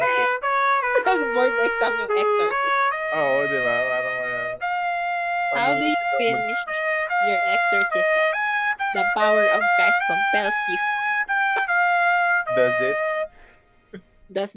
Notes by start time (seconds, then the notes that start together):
0.00 B4
0.41 C#5
0.82 B4
1.04 A#4
2.09 G#4
2.50 C#5
2.91 D#5
4.60 F5
6.66 D#5
7.09 F5
7.91 D#5
8.32 G#5
8.78 G5
8.95 F5
9.19 D#5
9.60 F5
10.00 G5
10.43 G#5
11.27 G5
11.67 F5
12.46 D#5